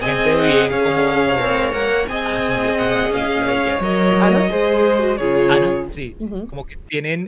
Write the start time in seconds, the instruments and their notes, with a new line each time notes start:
0.00 cello C4, viola G#4, violin D#5 G#5
0.39 violin F#5
0.69 cello C#4, violin C#5 F5
1.38 cello C4, viola A#4
1.72 cello A#3, violin F#5
2.07 cello C4, viola G#4, violin D#5 G#5
2.77 violin F#5
3.09 cello C#4, violin F5
3.47 violin C#5
3.80 cello F#3, viola A#4, violin D#5
4.49 cello G#3, viola G#4, violin C5
4.99 viola F#4
5.17 cello C#3, viola F4, violin G#4 C#5